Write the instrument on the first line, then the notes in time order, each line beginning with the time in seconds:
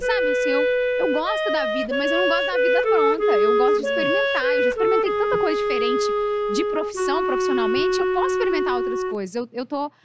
clarinet
0.01 B4
1.23 D#5
1.89 C#5
2.53 B4
2.84 A4
3.17 G#4
3.82 C#5
4.42 B4
4.76 A4
5.04 G#4
6.94 F#4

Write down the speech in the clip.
sabe assim, eu, eu gosto da vida, mas eu não gosto da vida pronta, eu gosto de Sim. experimentar, eu já experimentei tanta coisa diferente de profissão, profissionalmente, eu posso experimentar outras coisas, eu, eu tô